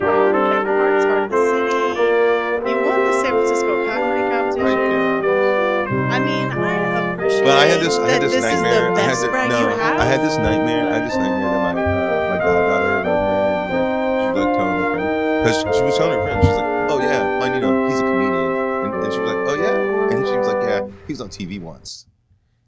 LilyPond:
<<
  \new Staff \with { instrumentName = "trumpet" } { \time 4/4 \tempo 4 = 92 g'8 a'8 ais'4 c''4 d''4 | e''4 f''2 dis''4 | d''4 c''4 d''4 dis''4 | f''2 d''4 g''4~ |
g''4 a''4 g''4 f''4 | g''2 f''4 g''4 | f''2 g''4 e''4~ | e''4 d''2. | }
  \new Staff \with { instrumentName = "horn" } { \time 4/4 d'4 g'4 f'2 | g'4 f'4 g'2~ | g'8 f'8 dis'4 f'4 g'4 | f'4 a'4 ais'2~ |
ais'4 c''8 d''8 dis''4.~ dis''16 e''16 | d''4 c''4. ais'4. | c''4 ais'8 gis'8 g'2~ | g'4 a'4 g'2 | }
  \new Staff \with { instrumentName = "trombone" } { \time 4/4 ais8 c'8 d'4 c'4 ais4 | c'2 d'4 c'4 | b4 g4 gis4 ais4 | c'4 f'2 dis'4~ |
dis'4. f'8 g'4 c'4 | d'4 dis'4 f'4 dis'4~ | dis'4 d'2 c'4~ | c'2 b8 a8 b4 | }
  \new Staff \with { instrumentName = "tuba" } { \time 4/4 g2 a4 ais4~ | ais4 a4 b4 c'4 | g4 c4 f4 g4 | a4 f4 ais4 dis4 |
dis'8 d'8 c'4. ais8 a4 | b4 c'4 d'4 dis'4 | a4 ais4 b4 c'4~ | c'4 fis4 g2 | }
>>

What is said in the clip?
were on Kevin Hart's Hart of the City. You won the San Francisco Comedy Competition. I guess. I mean, I appreciate. Well, I had this. I had this, this nightmare. Is the I had brag no, you have. I had this nightmare. I had this nightmare that my uh, my goddaughter Rosemary, she was like, she was like telling her friend because she was telling her friend, she's like, oh yeah, my Nino, he's a comedian, and and she was like, oh yeah, and she was like, yeah, he was on TV once.